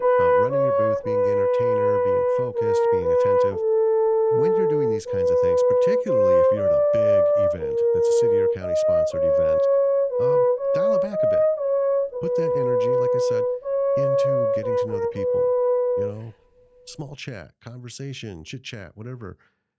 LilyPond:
\new Staff \with { instrumentName = "horn" } { \time 4/4 \tempo 4 = 119 b'4 cis''4 b'2~ | b'4 ais'4 b'4 a'4~ | a'2 b'2 | c''4 d''2 ais'4~ |
ais'4 dis''4 cis''2 | b'4 cis''4 dis''4 cis''4 | b'2. cis''4~ | cis''4 b'8 ais'8 b'2 | }